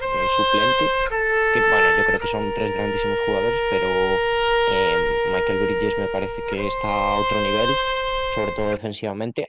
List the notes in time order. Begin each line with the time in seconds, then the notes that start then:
0.00 C5
1.10 A4
2.20 A#4
6.57 C5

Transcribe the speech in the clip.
en el suplente. Que bueno, yo creo que son tres grandísimos jugadores, pero em, Michael Bridges me parece que está a otro nivel, sobre todo defensivamente.